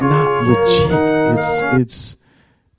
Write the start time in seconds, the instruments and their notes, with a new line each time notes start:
0.00 tuba C#3, trombone F4, horn G#4, trumpet C#5
0.44 tuba F#3, trombone A#3, horn A#4
0.65 tuba F3
0.89 tuba D#3, trombone D#4, trumpet F#5
1.31 tuba A#3, trumpet F5
1.60 trombone C#4
1.67 horn G#4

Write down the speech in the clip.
not legit. It's it's